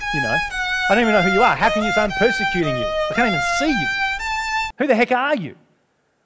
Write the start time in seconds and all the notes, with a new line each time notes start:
0.00 G#5
0.50 F#5
1.02 F5
1.59 D#5
1.81 F5
2.09 G5
2.62 D#5
3.14 F5
3.67 G5
4.19 A5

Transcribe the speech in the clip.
You know, I don't even know who you are. How can you say I'm persecuting you? I can't even see you. Who the heck are you?